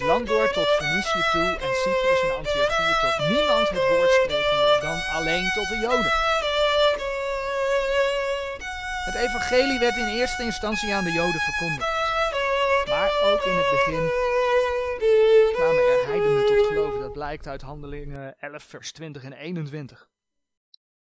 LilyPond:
\new Staff \with { instrumentName = "violin" } { \time 4/4 \tempo 4 = 112 b'8 cis''8 d''8 fis''8 e''4 c''4~ | c''8 d''8 e''4 d''4 c''4 | d''4 fis''2 e''4 | d''4 cis''2. |
fis''1 | gis''2 e''4 cis''4 | d''4 cis''4 b'2 | a'4 b'4 gis'2 | }